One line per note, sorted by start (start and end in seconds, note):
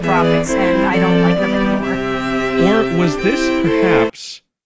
0.00 0.45 E3
0.00 0.46 B3
0.00 0.46 G#4
0.00 0.23 E5
0.23 0.45 D5
0.46 0.70 A3
0.46 1.36 C4
0.46 0.92 E4
0.46 0.91 C5
0.71 0.92 G3
0.91 1.38 F3
0.91 1.37 A4
0.91 1.82 D5
1.36 1.81 G3
1.36 1.82 B3
1.36 3.64 G4
1.81 3.17 C3
1.81 2.95 C4
1.81 3.17 E5
2.97 3.20 D4
3.17 3.65 C4
3.17 4.10 E4
3.17 3.62 G5
3.64 4.10 A3
3.64 4.09 A4
3.64 4.10 C5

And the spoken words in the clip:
prophets and I don't like them anymore. Or was this perhaps